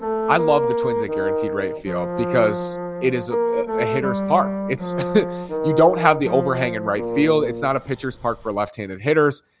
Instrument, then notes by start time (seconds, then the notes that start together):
bassoon
0.00 A3
0.35 A#3
1.06 D#3
1.85 F3
3.29 A#3
3.66 A3
4.00 G3
4.79 F3
5.47 D#3
6.23 F3
6.94 A#2